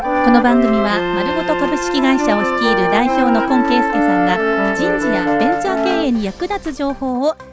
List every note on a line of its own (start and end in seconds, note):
0.00 0.44 B3
0.00 0.46 D4
0.00 0.44 D5
0.00 0.43 G5
0.44 0.88 C4
0.44 0.89 G4
0.44 2.17 C5
0.44 0.88 E5
0.88 1.75 F3
0.88 3.04 F4
0.88 2.61 A5
1.76 1.94 F4
1.94 2.16 E4
2.16 2.37 D4
2.16 3.03 D5
2.38 2.59 C4
2.60 3.04 A#3
2.60 3.48 G5
3.04 3.48 C4
3.04 3.91 E4
3.04 3.25 C5
3.26 3.47 A#4
3.48 3.90 C#4
3.48 5.83 A4
3.48 3.91 A5
3.90 4.32 D4
3.90 4.34 D4
3.90 4.34 F5
4.32 4.54 A3
4.32 4.77 C#4
4.32 4.77 E5
4.56 4.76 G3
4.76 4.97 F3
4.76 5.63 D4
4.76 4.99 D5
4.99 5.21 E3
4.99 5.21 E5
5.23 5.63 D3
5.23 5.66 F5
5.63 6.06 A3
5.63 6.06 C#4
5.63 6.09 E5
5.83 6.04 G4